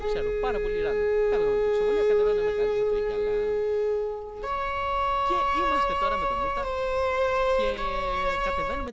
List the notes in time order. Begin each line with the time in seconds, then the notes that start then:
0.00 G#4
4.42 C#5
6.64 C5
7.77 C#5